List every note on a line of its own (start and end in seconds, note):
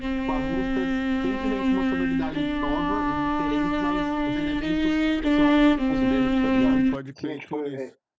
0.00 2.31 C4
2.34 4.63 D4
4.63 5.20 D#4
5.23 5.77 D4
5.77 6.93 C4